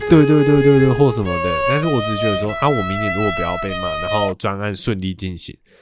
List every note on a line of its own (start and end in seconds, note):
0.00 1.23 G#4
1.25 1.82 C#5
1.82 2.44 D#5
2.48 3.68 E5
3.68 4.30 D#5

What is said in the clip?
对对对对对，或什么的。但是我只是觉得说啊，我明年如果不要被骂，然后专案顺利进行，